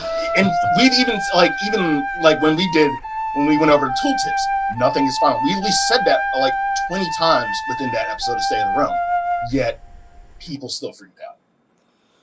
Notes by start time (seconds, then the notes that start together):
0.00 E5
0.42 F5
0.83 G5
2.56 A#5
3.02 A5
3.87 G5
4.75 A5
5.60 G5
6.88 A5
8.21 G5
8.86 F5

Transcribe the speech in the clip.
And we've even like even like when we did when we went over to tooltips, nothing is final. We at least said that like 20 times within that episode of State of the Realm. Yet people still freaked out.